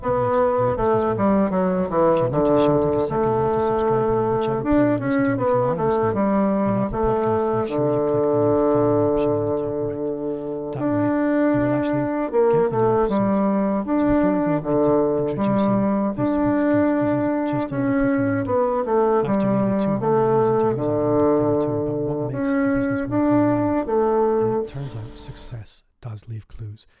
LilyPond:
\new Staff \with { instrumentName = "bassoon" } { \time 4/4 \tempo 4 = 78 b4 a8 g8 fis8 e8 d4 | a2 d'8 cis'8 b8 a8 | g4 a4 d2~ | d2 d'2 |
ais8 a8 g4 d'4 d4 | g4 d'2 cis'4 | b8 a8 g4 a4 d4~ | d4 cis'4 d'4 a4 | }